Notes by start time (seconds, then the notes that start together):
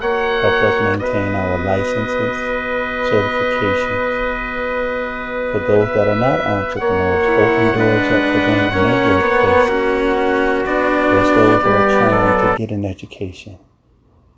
0.00 A#3 F#4 C#5 F#5
0.97 B3 B4 D#5
5.79 E5
6.75 A#3 C#5 F#5
7.26 E4
7.75 G#3 D4 B4
8.70 A#3 C#4 C#5
9.20 B3
9.68 C#4 F#4
10.65 B3 D4 D5
11.60 G3 B3 G4
12.10 F#3 A4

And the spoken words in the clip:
Help us maintain our licenses, certifications. For those that are not entrepreneurs, open doors up for them in their workplaces. Bless those that are trying to get an education.